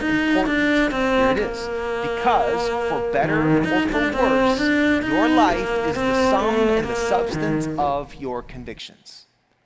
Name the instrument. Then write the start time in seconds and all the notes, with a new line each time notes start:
cello
0.00 D#4
0.46 D4
0.91 C4
1.38 A#3
3.22 D#3
3.64 D#4
3.92 D4
4.12 C4
4.57 D4
5.02 D#4
5.50 A#3
5.95 C4
6.39 A3
6.83 A#3
7.33 D#3